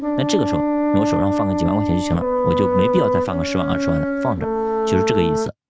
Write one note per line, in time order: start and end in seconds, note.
0.00 2.17 D4
2.17 3.26 B3
3.26 4.35 C#4
4.39 5.48 A3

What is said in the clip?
那这个时候，我手上放个几万块钱就行了，我就没必要再放个十万、二十万的放着，就是这个意思。